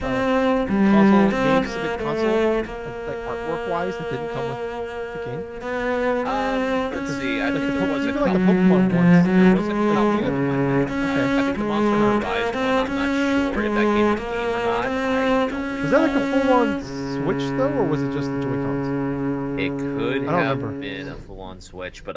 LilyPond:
\new Staff \with { instrumentName = "cello" } { \time 4/4 \tempo 4 = 91 c'4 g4 c'8 ais8 a4 | ais1~ | ais8 b4 c'4 cis'4.~ | cis'8 fis4 f8 fis8 gis4 cis8~ |
cis8 cis'4 gis4 ais8 c'8 cis'8~ | cis'8 gis4 ais4 c'4 cis'8~ | cis'4. cis2~ cis8~ | cis1 | }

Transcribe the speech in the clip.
a uh, console game specific console like like artwork wise that didn't come with the game? Um, let's see. I like think the there po- was a even like the. Pokemon ones. There was a couple even- of them, I think. Okay. I, I think the Monster. Hunter Rise one. I'm not sure if that came with a game or not. I don't recall. Was that like a full-on Switch though, or was it just the Joy Cons? It could have remember. been a full-on Switch, but